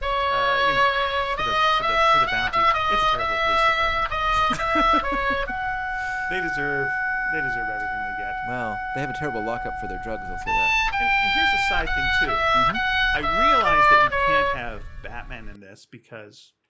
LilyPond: \new Staff \with { instrumentName = "oboe" } { \time 4/4 \tempo 4 = 132 cis''2. dis''4 | e''4 fis''8 e''8 dis''4 e''4~ | e''4 dis''4 e''4 cis''4 | fis''1~ |
fis''1~ | fis''2. a''4 | g''2 fis''4 e''4 | fis''4 e''4 d''4 cis''4 | }